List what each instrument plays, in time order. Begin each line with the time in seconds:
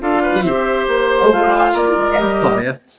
0.00 bassoon D4, clarinet F4, oboe A4, flute F5
0.22 oboe B4
0.42 bassoon C4, clarinet G4, oboe C5, flute E5
0.87 bassoon A#3, flute C5
1.31 bassoon A3, clarinet F4, flute F5
1.73 bassoon A#3, oboe A#4, flute D5
1.97 bassoon G#3
2.17 bassoon G3, clarinet G4, flute D#5